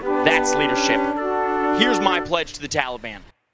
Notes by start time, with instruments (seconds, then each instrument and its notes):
0.00 cello B3, saxophone D4 G4, trumpet B4
0.61 cello C#4
1.16 cello D4, saxophone F#4, trumpet A4